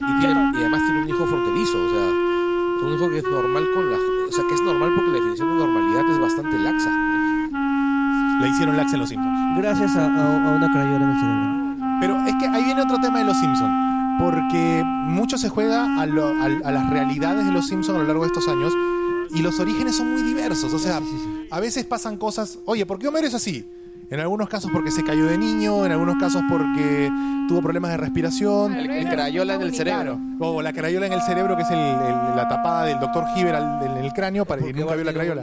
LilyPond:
\new Staff \with { instrumentName = "clarinet" } { \time 4/4 \tempo 4 = 56 cis'8 dis'8 f'2 fis'4 | f'4 e'4 dis'4 cis'4~ | cis'8 c'8 cis'2 c'4~ | c'2~ c'8 cis'8 dis'8 c'8 |
cis'8 dis'8 f'4 dis'2 | f'2. dis'4 | cis'2 c'2~ | c'4 ais2. | }